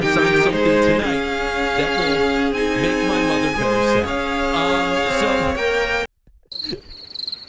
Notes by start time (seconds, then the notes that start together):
0.00 D#3 D#4 G4 G5
0.51 G#3 G#4 C5
1.03 C#4 F5
2.51 C4 D#4 G#5
3.53 G#3 G#4 C5
4.04 C#4 C#5 F5
5.06 C4
5.55 A#3 A#4 G5